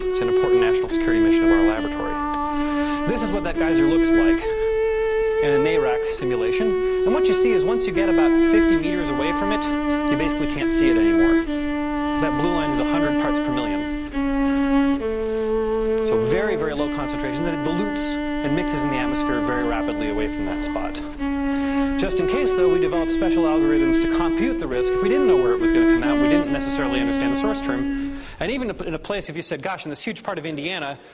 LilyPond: \new Staff \with { instrumentName = "viola" } { \time 4/4 \tempo 4 = 68 fis'4 e'4 d'2 | e'4 a'2 fis'4~ | fis'4 e'4 d'2 | e'4 d'2. |
cis'4 a2 d'4~ | d'1 | cis'4 fis'4 e'2 | fis'4 e'8 d'8 cis'2 | }